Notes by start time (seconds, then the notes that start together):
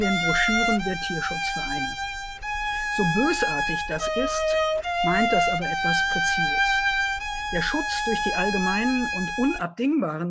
0.01 F5
0.79 G5
2.42 G#5
3.98 D#5
4.83 F5
5.61 G5
7.20 G#5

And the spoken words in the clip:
den Broschüren der Tierschutzvereine. So bösartig das ist, meint das aber etwas Präzises. Der Schutz durch die allgemeinen und unabdingbaren